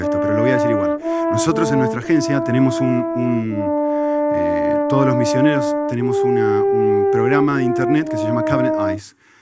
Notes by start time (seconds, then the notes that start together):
0.00 D4
1.00 E4
1.49 A3
2.02 E4
3.49 D4
5.97 G4
7.50 F4
7.98 D#4